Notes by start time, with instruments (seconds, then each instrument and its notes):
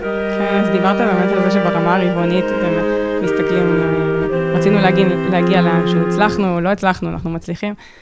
0.00 cello G3 G4, clarinet A#4 D#5
1.10 clarinet D5
2.15 cello G#3 D#4, clarinet C5
2.70 clarinet G#4
3.20 cello D#3, clarinet G4 A#4
4.28 cello E3 C4, clarinet C5
5.34 cello F3, clarinet F4 G#4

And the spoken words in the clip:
כן, אז דיברת באמת על זה שברמה הרבעונית אתם מסתכלים, אה, רצינו להגיע, להגיע לאנשהו, הצלחנו, לא הצלחנו, אנחנו מצליחים.